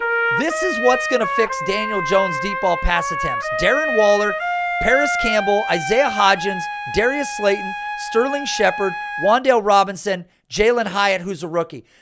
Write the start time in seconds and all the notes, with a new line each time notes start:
0.00 A#4
0.49 D#5
1.21 C#5
1.48 C5
2.93 C#5
3.42 D#5
4.39 F5
5.37 G5
6.35 G#5